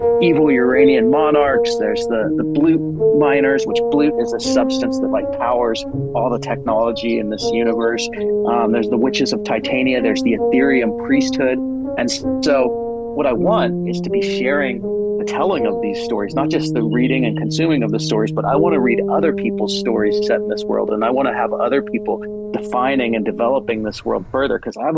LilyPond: \new Staff \with { instrumentName = "tuba" } { \time 4/4 \tempo 4 = 81 ais4 a4 ais4 dis4 | a4 ais4 c'4 cis'4 | cis4 cis'4 ais4 gis4~ | gis4 cis'8 c'8 ais4 c'4 |
cis'8 c'8 ais4 f4 g4 | gis4 ais4 dis2~ | dis4 g2 gis4~ | gis1 | }